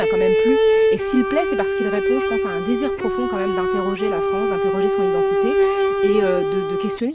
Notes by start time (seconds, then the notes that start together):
0.00 A4
0.98 G4
2.99 F#4
3.98 G4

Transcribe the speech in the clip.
a quand même plu. Et s'il plaît, c'est parce qu'il répond, je pense, à un désir profond quand même d'interroger la France, d'interroger son identité, et euh, de, de, questionner